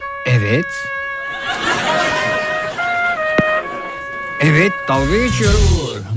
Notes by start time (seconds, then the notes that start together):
0.00 C#5
1.82 D#5
2.76 F5
3.16 D#5
3.62 C#5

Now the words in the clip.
Evet. Evet dalga geçiyorum.